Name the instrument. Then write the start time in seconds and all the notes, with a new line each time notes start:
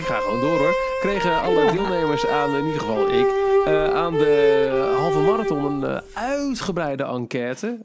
violin
0.00 C5
1.14 A#4
1.46 A4
1.77 A#4
2.94 G4
4.11 A4
4.70 G4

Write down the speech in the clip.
Ik ga gewoon door hoor. Kregen alle Ja. deelnemers aan, in ieder geval ik, eh, aan de halve marathon een eh, uitgebreide enquête.